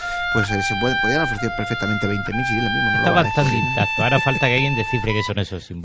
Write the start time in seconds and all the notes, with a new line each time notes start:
0.00 F5
0.47 G5
1.37 F5
2.31 G5
3.23 A5
5.08 B5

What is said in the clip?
pues eh, se puede, podrían ofrecer perfectamente 20.000 si es lo mismo. No Está lo bastante intacto. Ahora falta que alguien descifre qué son esos símbolos.